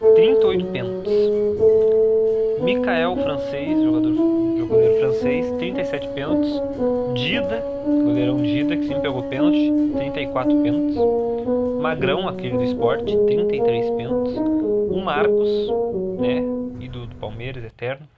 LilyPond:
\new Staff \with { instrumentName = "tuba" } { \time 4/4 \tempo 4 = 115 a4 fis4 gis4 a4~ | a4 b4 cis'4 dis'4 | e'4 a4 b4 cis'4 | d'8 cis'8 b4 cis'4 d'4~ |
d'4 cis'4 d'4 cis'4 | d'4 ais4 b4 fis4 | b8 ais8 gis4 ais4 b8 dis'8 | gis8 fis8 gis4 ais8 fis8 b4 | }